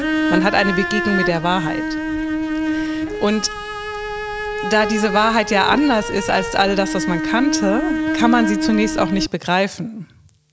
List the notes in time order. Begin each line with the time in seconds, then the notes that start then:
0.00 D#4
0.42 F4
1.30 D#4
3.06 G#4
5.76 A#4
6.63 D#4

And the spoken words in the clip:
Man hat eine Begegnung mit der Wahrheit. Und da diese Wahrheit ja anders ist als all das, was man kannte, kann man sie zunächst auch nicht begreifen.